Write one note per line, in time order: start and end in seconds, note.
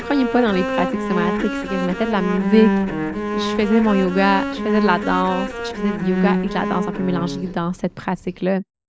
0.00 0.48 A#3
0.50 0.92 C4
0.92 1.40 G#3
1.42 1.66 C#4
1.66 1.90 C4
1.92 2.16 A#3
2.16 2.40 G#3
2.40 2.88 G3
2.90 3.13 D#3
3.13 3.60 G#3
3.60 3.84 A#3
3.85 4.08 C4
4.08 4.56 C#4
4.56 5.02 G#3
5.02 5.26 C#4
5.27 5.50 C4
5.50 5.74 A#3
5.75 5.99 G#3
6.00 6.46 F#3
6.46 6.94 G#3
6.97 7.45 C#3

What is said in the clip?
premiers pas dans les pratiques somatiques, c'est que je mettais de la musique, je faisais mon yoga, je faisais de la danse, je faisais du yoga et de la danse un peu mélangée dans cette pratique-là.